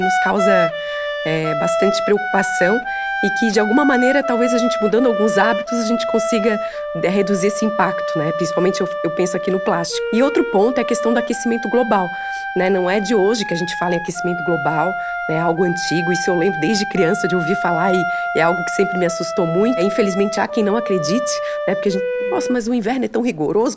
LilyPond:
\new Staff \with { instrumentName = "clarinet" } { \time 4/4 \tempo 4 = 85 fis''8 e''8 d''4 e''4 fis''4 | g''4 fis''4 e''4 d''4 | e''4. d''2~ d''8~ | d''2 ais'4 d''4 |
g''2. gis''4 | f''2 g''2 | f''2. e''4~ | e''4 d''2 b'4 | }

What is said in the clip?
nos causa é, bastante preocupação e que de alguma maneira, talvez a gente mudando alguns hábitos, a gente consiga é, reduzir esse impacto, né? Principalmente eu, eu, penso aqui no plástico. E outro ponto é a questão do aquecimento global, né? Não é de hoje que a gente fala em aquecimento global, né? É algo antigo, isso eu lembro desde criança de ouvir falar e, e é algo que sempre me assustou muito. É, infelizmente há quem não acredite, né? Porque a gente, nossa, mas o inverno é tão rigoroso,